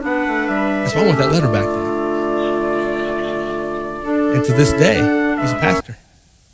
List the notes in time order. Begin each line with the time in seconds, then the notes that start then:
0.00 B3 D4 F#5
0.06 B4
0.26 A3
0.47 G3 E5
0.92 A3 C#4 A4
1.14 G4
1.37 D3 A3 F4 D5
4.02 D4 A4
4.48 C#4 E4 E5
4.93 D4 F#5
5.36 G#3 B4 E5
5.59 A#3 C#4 C#5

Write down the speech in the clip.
That's why I want that letter back then. and to this day, he's a pastor.